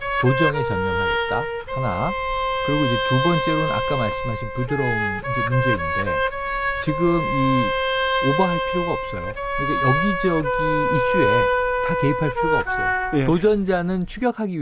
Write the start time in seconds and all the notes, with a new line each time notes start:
0.00 C#5
0.25 C5
0.53 A#4
1.67 C5
4.68 G#4
5.22 C#5
5.50 C5
5.77 C#5
6.05 C5
6.30 C#5
6.86 C5
9.35 C#5
10.43 B4
12.35 A#4
12.66 F#4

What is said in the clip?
도정에 전념하겠다 하나 그리고 이제 두 번째로는 아까 말씀하신 부드러움 이제 문제인데 지금 이 오버할 필요가 없어요. 그러니까 여기저기 이슈에 다 개입할 필요가 없어요. 예. 도전자는 추격하기